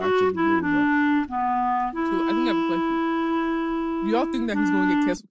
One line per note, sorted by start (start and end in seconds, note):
0.00 0.32 F#4
0.34 0.61 E4
0.61 1.26 D4
1.28 1.92 B3
1.92 4.50 E4
4.51 5.15 D4